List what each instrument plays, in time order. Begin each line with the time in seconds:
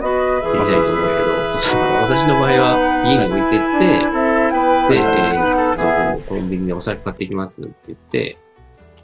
0.00 bassoon B3, clarinet F#4, oboe B4, flute D#5
0.41 bassoon E3, clarinet G#4, flute E5
1.64 bassoon D#4, clarinet F#4, flute F#5
2.04 clarinet E4, bassoon E4, flute G#5
2.44 bassoon B3, clarinet D#4, flute F#5
3.29 clarinet E4, bassoon E4, flute G#5
3.71 bassoon D4
4.12 bassoon C4, oboe A4, flute E5
4.50 bassoon B3, oboe B4, flute G5
4.92 bassoon A3, oboe C5, flute F#5
5.34 bassoon B3, clarinet D#4, oboe B4
5.56 oboe A4
5.74 bassoon E3, clarinet B3, oboe G#4, flute E5